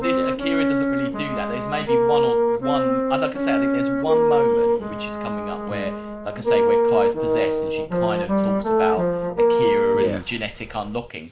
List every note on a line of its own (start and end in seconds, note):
0.00 0.37 C4
0.38 1.11 C#4
1.13 1.86 G#3
1.86 2.59 A#3
2.60 3.33 C4
3.33 4.06 C#4
4.06 4.79 A#3
4.79 6.43 G#3
6.43 7.13 A#3
7.13 7.86 D#3
7.90 8.26 F3
8.27 8.63 G3
8.63 8.96 A3
8.96 9.33 F3
9.36 10.09 A#3